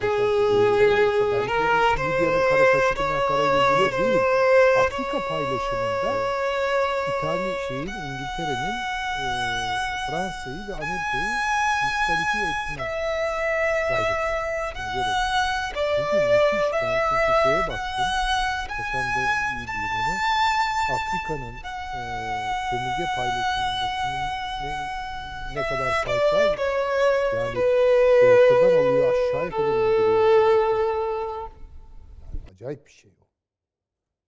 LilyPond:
\new Staff \with { instrumentName = "violin" } { \time 4/4 \tempo 4 = 61 gis'4. ais'8 c''4 cis''4 | c''4 cis''2. | fis''2. gis''4~ | gis''4 e''2 fis''4 |
d''4 e''4 fis''4 gis''4 | a''2 fis''2~ | fis''2 e''8 d''8 cis''4 | b'2 a'2 | }